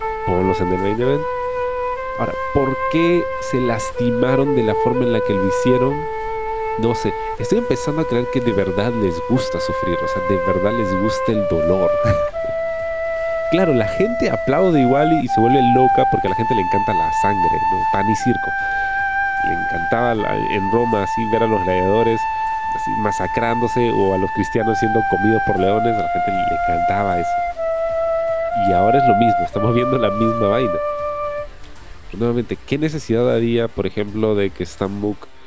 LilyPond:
\new Staff \with { instrumentName = "flute" } { \time 4/4 \tempo 4 = 61 a'4 b'4 c''2 | b'8 a'8 b'4 a'4. b'8~ | b'4. c''2 d''8~ | d''8 e''2~ e''8 f''8 g''8~ |
g''8 a''2 g''4.~ | g''8 a''2.~ a''8~ | a''4 g''4 f''2 | e''4 f''4 d''2 | }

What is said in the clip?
Ponlos en el main event. Ahora, ¿por qué se lastimaron de la forma en la que lo hicieron? No sé, estoy empezando a creer que de verdad les gusta sufrir, o sea, de verdad les gusta el dolor. claro, la gente aplaude igual y, se vuelve loca porque a la gente le encanta la sangre, ¿no? Pan y circo. Le encantaba en Roma así ver a los gladiadores masacrándose o a los cristianos siendo comidos por leones, a la gente le encantaba eso. Y ahora es lo mismo, estamos viendo la misma vaina nuevamente, ¿qué necesidad había, por ejemplo, de que Stambuk